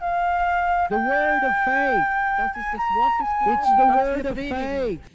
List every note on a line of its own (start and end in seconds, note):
0.00 0.88 F5
0.90 2.53 G5
2.53 2.75 G#5
2.77 3.21 A#5
3.21 3.63 G#5
3.63 4.07 G5